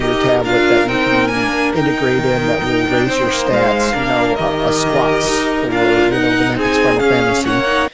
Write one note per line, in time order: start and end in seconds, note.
0.00 0.42 D#4
0.00 0.44 G4
0.00 3.06 A#4
0.00 0.39 D#5
0.43 0.87 D4
0.43 0.86 F4
0.43 0.88 F5
0.86 1.29 C4
0.86 1.30 D#4
0.86 1.27 G5
1.27 1.72 A#3
1.27 1.71 G#5
1.34 1.76 D4
1.75 2.18 D#4
1.75 3.92 D#4
1.75 3.50 G5
2.18 2.61 D#3
2.63 2.85 D#4
2.88 3.09 D4
3.06 3.29 C4
3.06 3.93 C5
3.29 3.50 A#3
3.50 3.93 G#3
3.50 4.35 F5
3.92 4.38 A#3
3.92 4.36 D4
3.92 6.55 A#4
4.35 5.26 D#3
4.35 5.70 G4
4.35 5.67 D#5
5.27 5.71 D#4
5.71 6.10 D4
5.71 6.15 F4
5.71 6.11 F5
6.10 6.54 D#4
6.10 6.98 D#4
6.10 6.55 F#5
6.55 6.99 C4
6.55 7.44 G#4
6.55 6.99 G#5
6.98 7.63 C#4
6.98 7.44 C#4
6.98 7.43 F5
7.45 7.88 A#3
7.45 7.88 C#5
7.45 7.88 F#5
7.66 7.88 D#4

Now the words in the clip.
your tablet that you can integrate in that will raise your stats. You know, a, a squats for you know the next Final Fantasy.